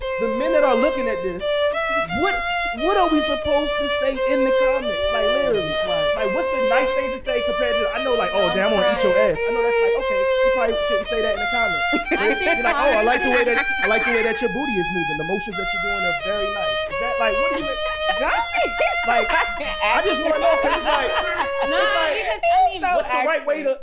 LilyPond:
\new Staff \with { instrumentName = "violin" } { \time 4/4 \tempo 4 = 87 c''2 d''8 e''8 f''4 | dis''4 d''4 c''4 d''4 | dis''8 d''8 c''4. d''4 dis''8~ | dis''8 d''8 c''8 ais'4 c''4 d''8 |
dis''8 f''4 g''4 gis''4 g''8~ | g''8 gis''2 f''4 dis''8~ | dis''8 cis''4 dis''4 f''4.~ | f''8 dis''4 cis''8 dis''4 cis''4 | }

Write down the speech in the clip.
The men that are looking at this, what what are we supposed to say in the comments? Like literally. Just like- Like what's the nice things to say compared to I know like, oh I'm damn, I'm gonna eat your ass. I know that's like, okay, you probably shouldn't say that in the comments. I think Be like, oh, I like the way that I like the way that your booty is moving. The motions that you're doing are very nice. Is that like what do you Like, I just want to know because it's like No, It's like- because I mean, So what's the right way to?